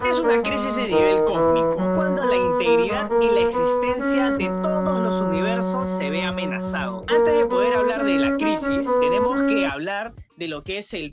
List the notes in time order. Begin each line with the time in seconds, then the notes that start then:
0.00 B3
0.22 A#3
0.42 G#3
0.90 D#3
1.32 E3
1.77 F#3
2.20 B3
2.64 A#3
2.87 G#3
3.08 A#3
3.52 B3
3.98 C#4
4.39 F#3
7.08 A#3
7.48 B3
7.95 C#4
8.39 D#4
8.60 C#4
8.85 B3
9.28 C#4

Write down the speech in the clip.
Es una crisis de nivel cósmico, cuando la integridad y la existencia de todos los universos se ve amenazado. Antes de poder hablar de la crisis, tenemos que hablar de lo que es el